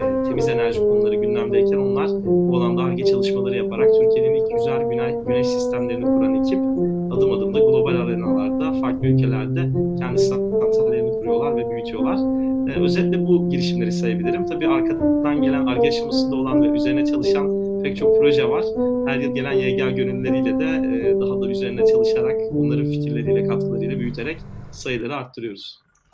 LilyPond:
\new Staff \with { instrumentName = "tuba" } { \time 4/4 \tempo 4 = 80 c'8 ais8 gis4 g4 f4 | g4 a4 ais4 b4 | c'4 f8 g8 a8 f8 c'4 | c4 f8 g8 a4 ais4 |
c'4 f2 f'8 e'8 | d'8 c'8 ais8 c'8 d'4 g4 | a4 b4 g4 c'4 | g4 a4 d4 g4 | }